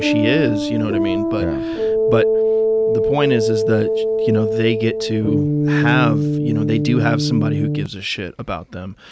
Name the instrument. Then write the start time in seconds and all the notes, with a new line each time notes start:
tuba
0.00 D4
0.91 E4
1.75 A3
5.23 D3